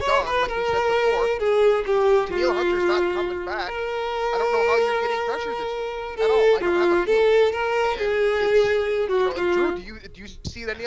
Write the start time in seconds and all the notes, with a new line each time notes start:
0.00 C#5
0.26 B4
0.48 A#4
1.39 G#4
1.86 G4
2.30 F4
3.66 A#4
6.16 A4
6.61 F4
7.06 A4
7.52 A#4
7.98 G#4
9.08 F#4
9.36 F4